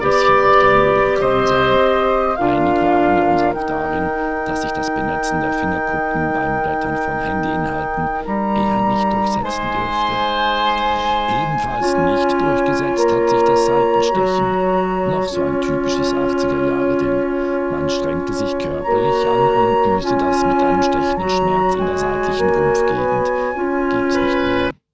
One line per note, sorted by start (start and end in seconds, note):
0.00 1.19 B3
0.00 2.36 G4
0.00 1.18 D5
0.00 1.20 D5
1.20 2.37 C4
1.20 2.38 C5
1.20 2.36 D#5
2.36 3.54 D4
2.36 3.54 F4
2.36 9.43 A#4
2.36 3.53 F5
3.53 8.25 D#4
3.53 11.77 D#4
3.53 8.24 G5
8.25 9.42 G3
8.25 9.42 A#5
9.42 11.77 G#3
9.42 11.79 C5
9.42 12.95 G#5
11.79 12.95 C#4
11.79 14.10 F4
11.79 24.13 C#5
12.95 14.13 A#3
12.95 15.30 A#5
14.10 15.29 F#3
14.10 15.27 F#4
15.29 18.82 C#4
15.29 18.85 F4
15.29 18.82 G#5
18.82 20.00 A#3
18.82 20.02 F#4
18.82 20.00 A#5
20.00 21.17 C#4
20.00 21.19 F4
20.00 21.17 G#5
21.17 21.77 F#3
21.17 23.54 F#4
21.17 21.75 A#5
21.78 22.37 G#3
21.78 24.71 G#5
22.37 22.95 A#3
22.95 23.53 B3
23.55 24.71 C#4
23.55 24.71 F4
24.13 24.71 B4